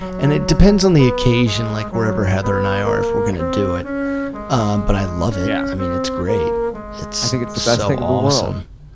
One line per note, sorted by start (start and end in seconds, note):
0.00 0.95 F#3
0.96 1.44 B3
1.45 1.91 G#3
1.91 2.39 F#3
2.41 2.83 B3
2.83 3.31 A#3
3.38 3.83 C4
3.83 4.31 C#4
4.32 5.28 G#3
5.29 5.77 C#4
5.77 6.25 C4
6.26 6.72 A#3
6.72 8.62 G#3